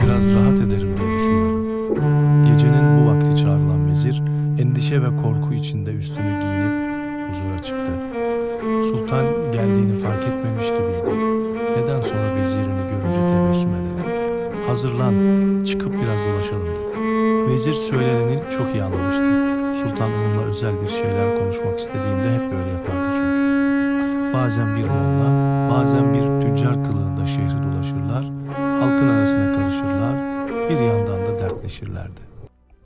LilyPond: \new Staff \with { instrumentName = "double bass" } { \time 4/4 \tempo 4 = 61 g4 a4 d2~ | d2~ d16 d'4. c'16~ | c'16 ais8 a8 ais8 g8 c'8 ais8 a8 ais16~ | ais16 c'4 f4 ais8 gis8 g8.~ |
g16 gis4 a4 ais8 c'8 cis'8.~ | cis'16 gis4 ais4 c'4 cis'8.~ | cis'4~ cis'16 cis2~ cis8.~ | cis4 cis'2 ais4 | }